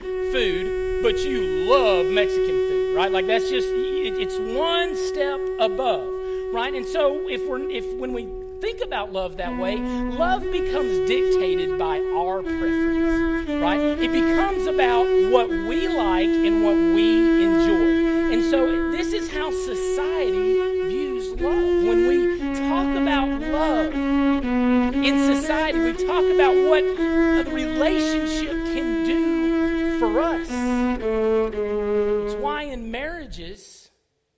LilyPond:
\new Staff \with { instrumentName = "viola" } { \time 4/4 \tempo 4 = 59 fis'1~ | fis'1~ | fis'4~ fis'16 b4 fis'4.~ fis'16~ | fis'16 e'4 d'8 e'8 fis'4 e'8.~ |
e'2. fis'4~ | fis'4 f'4 cis'4 dis'8 cis'8 | b8 cis'8 dis'16 e'16 fis'4 e'8 dis'4 | e'2 b8 a8 gis4 | }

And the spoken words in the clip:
food, but you love Mexican food, right? Like that's just, it, it's one step above, right? And so if we're, if when we think about love that way, love becomes dictated by our preference right? It becomes about what we like and what we enjoy. And so this is how society views love. When we talk about love in society, we talk about what the relationship can do for us. It's why in marriages,